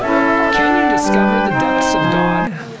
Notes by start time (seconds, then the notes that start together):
0.00 C#4 E4 A4 E5
0.51 D4 F#5
1.03 G3 B4 G5
1.49 C4 D#4 C5
2.01 F3 G#5